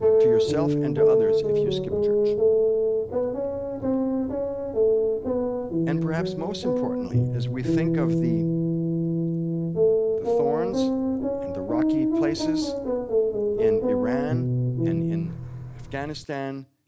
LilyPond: \new Staff \with { instrumentName = "tuba" } { \time 4/4 \tempo 4 = 126 a4 d4 a4 gis8 fis8 | gis4 a4. b8 cis'4 | c'4 cis'4 a4 b4 | e4 fis4 b4 b,4 |
e1~ | e8 a4 ais4 c'4 cis'8~ | cis'8 dis'4 e'8 dis'8 cis'8 b8 a8 | gis8 a8 b4 b,4 e4 | }